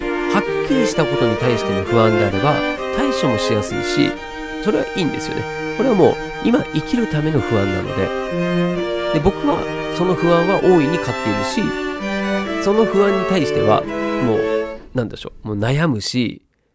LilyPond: <<
  \new Staff \with { instrumentName = "violin" } { \time 4/4 \tempo 4 = 130 ais'4. c''8 d''4 dis''4 | f''4 g''4 dis''2 | f''4 g''2.~ | g''1 |
f''4 dis''2 d''4 | dis''2 g''4 a''4~ | a''2 g''8 fis''8 e''8 d''8 | e''4 d''4 e''4 cis''4 | }
  \new Staff \with { instrumentName = "violin" } { \time 4/4 f'4 g'8 a'8 ais'2 | c''4 d''4 c''2 | ais'1~ | ais'1~ |
ais'4 c''2 ais'4~ | ais'2. b'4 | e''4 d''2. | cis''4 a'4 b'4 a'4 | }
  \new Staff \with { instrumentName = "viola" } { \time 4/4 d'4 dis'4 f'4 g'4 | f'4 d'4 g'4 gis'4 | f'4 dis'2.~ | dis'1 |
f'4 g'4 f'2 | g'1~ | g'4 fis'4 b'4 e'8 fis'8 | g'4 fis'4 e'2 | }
  \new Staff \with { instrumentName = "cello" } { \time 4/4 ais4 dis4 ais4 a8 g8 | a4 b4 c'2 | d'4 dis'2 dis4~ | dis2. dis'4 |
d'4 c'4 f4 ais4 | dis2 dis'4 d'4 | c'4 d'4 g4 a4~ | a4 d4 gis4 a4 | }
>>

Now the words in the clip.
はっきりしたことに対しての不安であれば、対処もしやすいし、それはいいんですよね。これはもう今生きるための不安なので、で、僕はその不安は大いに勝っているし、その不安に対してはもう、なんでしょう、もう悩むし、